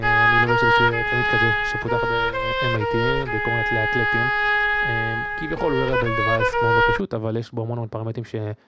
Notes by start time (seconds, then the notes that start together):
0.02 G#4
0.46 A#4
0.91 G#4
1.87 A#4
2.32 C5
2.79 A#4
3.26 G#4
5.57 A#4
5.92 B4
6.05 C#5
6.39 B4
6.51 A#4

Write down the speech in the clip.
אני לובש איזשהו צמיד כזה שפותח ב-MIT, בעיקרון לאתלטים. אה, כביכול wearable device מאוד מאוד פשוט, אבל יש בו המון המון פרמטרים